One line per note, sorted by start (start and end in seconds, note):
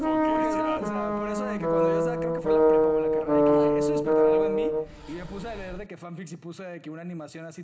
0.00 0.80 D#4
0.80 1.59 G#3
1.59 2.40 E3
2.43 3.24 D#3
3.25 4.03 D3
4.03 4.84 D#3